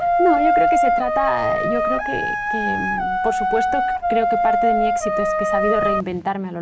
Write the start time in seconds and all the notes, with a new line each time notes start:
0.00 F5
1.00 D#5
1.98 G#5
2.98 F#5
4.01 F5
5.01 D#5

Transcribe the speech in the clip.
No, yo creo que se trata, yo creo que, que, por supuesto, creo que parte de mi éxito es que he sabido reinventarme a lo